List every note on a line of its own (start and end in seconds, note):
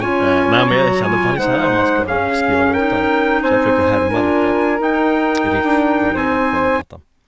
0.00 0.69 C#4
0.00 0.69 F4
0.00 1.36 C#5
0.00 0.68 G#5
0.68 1.37 F#3
0.68 1.03 F#4
0.68 1.02 A#5
1.02 1.37 F4
1.02 1.36 G#5
1.36 2.05 G#3
1.36 2.06 D#4
1.36 2.06 C5
1.36 2.04 F#5
2.06 3.42 C#4
2.06 2.74 C#4
2.06 2.72 G#4
2.06 2.73 F5
2.72 4.11 D#4
2.72 3.40 A#4
2.72 3.41 G5
3.42 4.10 C4
3.42 4.09 C5
3.42 4.79 G#5
4.09 4.80 D4
4.09 4.78 F4
4.09 6.13 A#4
4.78 6.82 D#4
4.78 5.63 D#4
4.78 6.16 G5
5.63 6.14 D4
6.13 6.82 C4
6.13 6.81 C5
6.13 6.82 G#5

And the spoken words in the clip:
Eh, nej men jag kände, fan det är så här man ska skriva låtar Så jag försökte härma lite riff och grejer från den plattan